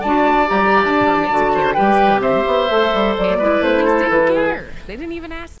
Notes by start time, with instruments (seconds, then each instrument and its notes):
0.00 bassoon D4, clarinet F#4, oboe D5, flute A5
0.46 bassoon G3, clarinet G4, flute A#5
0.84 bassoon D4, flute A5
1.30 bassoon D3, clarinet F#4
1.54 oboe C5
1.73 bassoon G3, clarinet G4, oboe B4, flute G5
2.19 bassoon C4, oboe C5, flute E5
2.46 bassoon B3
2.69 bassoon A3, clarinet A4
2.93 bassoon G3
3.17 bassoon F#3, flute D5
3.38 bassoon G#3, clarinet E4, oboe B4
3.60 bassoon A3, flute C5
3.84 oboe A4
4.09 bassoon E3, flute B4
4.35 oboe G#4